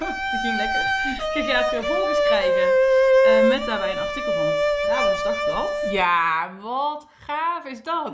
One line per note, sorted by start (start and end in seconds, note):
0.00 1.18 G5
1.18 1.78 D#5
1.82 2.41 D5
2.41 3.57 C5
3.57 5.97 D5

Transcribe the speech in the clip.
Die ging lekker. Je gaat veel volgers krijgen. Eh, met daarbij een artikel van het Brabants Dagblad. Ja, wat gaaf is dat.